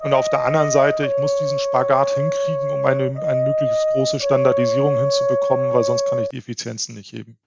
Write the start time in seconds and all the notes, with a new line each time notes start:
0.00 D#5
1.02 C#5
3.15 D#5
4.20 C#5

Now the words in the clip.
Und auf der anderen Seite, ich muss diesen Spagat hinkriegen, um eine, eine möglichst große Standardisierung hinzubekommen, weil sonst kann ich die Effizienzen nicht heben.